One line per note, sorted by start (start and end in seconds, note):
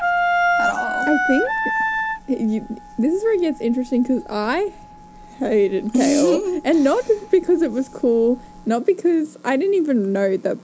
0.00 0.72 F5
0.74 1.46 F#5
1.46 2.18 A5
2.18 8.68 G#5